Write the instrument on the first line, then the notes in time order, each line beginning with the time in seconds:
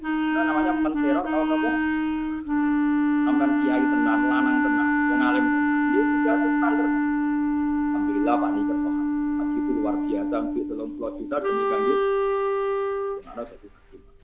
clarinet
0.00 D#4
0.90 D4
1.22 D#4
2.43 D4
11.41 G4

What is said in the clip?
Nah, namanya menteror kaum apa? Sampai kiai tenan, lanang tenan, wong alim tenan. Ini tidak standar. Alhamdulillah Pak Niker so haji. Haji itu luar biasa, untuk telung puluh juta demi kanggit. Itu nggak jadi haji.